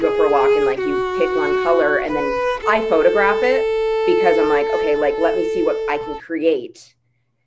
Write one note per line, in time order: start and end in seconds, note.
0.00 0.77 G#4
0.77 2.06 F#4
2.08 2.60 B4
2.61 6.20 A4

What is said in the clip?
go for a walk and like you pick one color and then I photograph it because I'm like, okay, like let me see what I can create